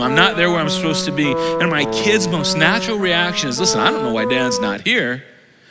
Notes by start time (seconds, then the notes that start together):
0.01 A3
0.31 G#3
0.60 F#3
1.22 E3
1.74 A2
2.36 F#3
2.97 G#3
3.55 A3
4.14 B3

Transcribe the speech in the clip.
I'm not there where I'm supposed to be. And my kid's most natural reaction is listen, I don't know why dad's not here,